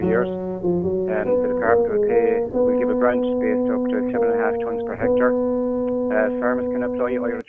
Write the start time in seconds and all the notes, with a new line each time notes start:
0.00 F#3
0.62 F3
0.83 F#3
1.25 B3
1.67 A#3
1.88 G#3
2.08 A#3
2.53 B3
4.14 A#3
5.01 B3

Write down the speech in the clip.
years. Um, the department will pay will give a grant based up to seven and a half tonnes per hectare. Uh, farmers can apply either